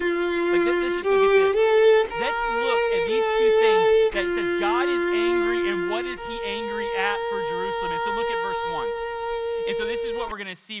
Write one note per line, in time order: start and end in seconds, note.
0.00 1.03 F4
1.03 1.53 G4
1.53 2.05 A4
2.10 3.08 A#4
3.08 4.11 A4
4.13 6.16 F4
6.16 10.30 A#4